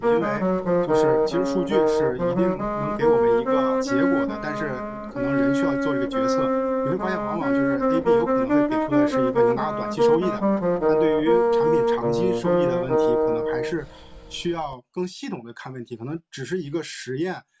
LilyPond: \new Staff \with { instrumentName = "bassoon" } { \time 4/4 \tempo 4 = 140 ais8 gis8 fis8 f8 dis4 cis4 | dis4 f8 fis8 gis4 ais4 | c'4 cis'4 gis2 | cis'2~ cis'16 c'4.~ c'16~ |
c'16 gis4 cis'4 c'8 ais8 c'8 d'16~ | d'16 dis'8 d'8 c'8 ais8 gis4 ais8 gis16~ | gis16 g8 f8 dis4 ais4.~ ais16 | ais,4 f4 dis2 | }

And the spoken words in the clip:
因为就是其实数据是一定能给我们一个结果的，但是可能人需要做这个决策。你会发现，往往就是 A、B 有可能会给出的是一个你能拿到短期收益的，但对于产品长期收益的问题，可能还是需要更系统的看问题，可能只是一个实验。